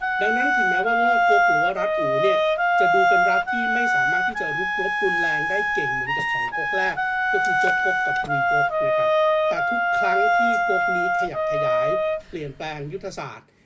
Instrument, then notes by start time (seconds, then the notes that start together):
clarinet
0.00 F#5
0.84 F5
1.74 D#5
2.57 F5
3.45 F#5
4.33 G#5
6.06 A#5
6.51 G#5
6.95 F#5
8.26 F5
8.69 D#5
9.54 F5
11.32 D#5